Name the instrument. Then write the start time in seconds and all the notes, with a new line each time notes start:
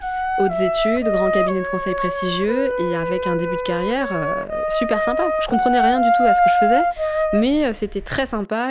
flute
0.00 F#5
0.48 E5
1.01 D#5
1.47 C#5
2.47 B4
3.95 C#5
4.48 D#5
5.48 F#5
5.95 F5
6.96 D#5